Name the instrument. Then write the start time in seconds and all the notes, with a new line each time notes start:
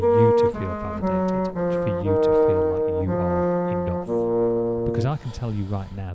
bassoon
0.00 A#3
0.52 G#3
1.00 F#3
1.54 F3
2.03 D#3
3.06 F3
4.05 A#2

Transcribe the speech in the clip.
you to feel validated, for you to feel like you are enough. Because I can tell you right now